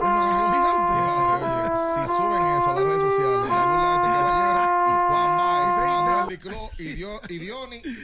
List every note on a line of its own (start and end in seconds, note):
0.00 1.40 F4
1.40 2.07 E4
2.07 2.75 F4
2.75 3.45 G4
3.48 6.27 F4